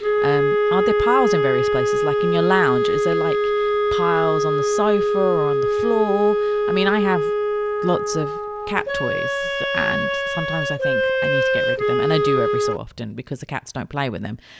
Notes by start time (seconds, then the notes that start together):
0.00 G#4
8.86 C#5
10.79 C5
11.77 G#4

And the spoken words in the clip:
Um, are there piles in various places, like in your lounge? Is there like piles on the sofa or on the floor? I mean, I have lots of cat toys and sometimes I think I need to get rid of them and I do every so often because the cats don't play with them.